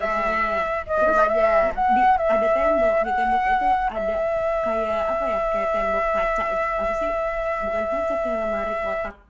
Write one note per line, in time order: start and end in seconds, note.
0.00 0.86 E5
0.86 1.28 D#5
1.28 1.72 E5
1.75 2.17 F#5
2.17 3.04 E5
3.04 3.91 F#5
3.93 9.11 E5